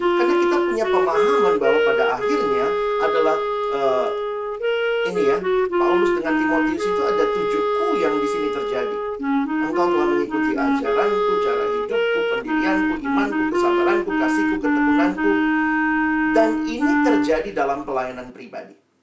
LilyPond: \new Staff \with { instrumentName = "clarinet" } { \time 4/4 \tempo 4 = 111 f'4. fis'8 gis'4 ais'4 | gis'1~ | gis'8 ais'4 gis'8 fis'8 f'4 dis'8~ | dis'8 gis'2.~ gis'8~ |
gis'4 cis'8 dis'8 f'4 dis'8 cis'8 | gis'2 ais'4 dis'4 | cis'8 dis'8 f'4 dis'4 d'4 | dis'2. d'4 | }